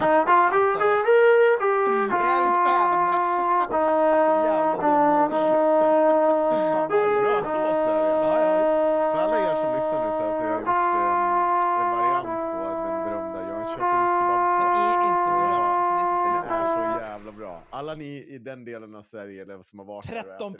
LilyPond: \new Staff \with { instrumentName = "trombone" } { \time 4/4 \tempo 4 = 113 dis'8 f'8 g'8 gis'8 ais'4 g'4 | f'2. dis'4~ | dis'4 d'4 dis'2~ | dis'4 gis'4 dis'2~ |
dis'1 | f'2. e'4~ | e'2 f'2~ | f'2. e'4 | }